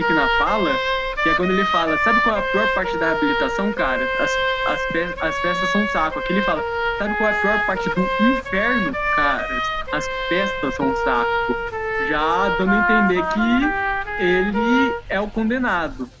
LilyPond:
\new Staff \with { instrumentName = "oboe" } { \time 4/4 \tempo 4 = 128 ais'4 c''4. d''8 dis''4 | d''4 c''4 ais'2 | c''2. cis''4~ | cis''4 c''4 ais'4 gis'4~ |
gis'8 ais'8 c''4 cis''4 d''4 | dis''4 c''2 ais'4~ | ais'4 a'4 ais'4 f'4 | dis'8 f'8 g'4 gis'4 ais'4 | }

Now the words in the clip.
aqui na fala, que é quando ele fala, sabe qual é a pior parte da reabilitação, cara? As, as, as festas são um saco. Aqui ele fala, sabe qual é a pior parte do inferno, cara? As festas são um saco. Já dando a entender que ele é o condenado.